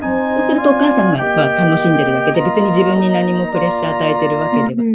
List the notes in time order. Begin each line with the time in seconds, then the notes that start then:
0.00 C4 D#4 C5 G#5
0.56 F4 D5
1.17 A#3 G4 D#5 G5
2.34 F4 A#5
2.98 D#4
3.51 F4 D5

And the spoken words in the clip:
そうするとお母さんがは楽しんでるだけで別に自分に何もプレッシャー与えてるわけではない。